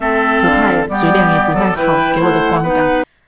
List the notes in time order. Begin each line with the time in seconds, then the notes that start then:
0.00 A3 C4 A4 E5
0.41 D3 F5
0.88 G3 B3 G4 D5
1.52 F#3 A4
1.74 E3 E4 B4 G5
2.15 A3 C5 F#5
2.62 B3 D#4 B4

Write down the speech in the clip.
不太嘴脸也不太好，给我的观感。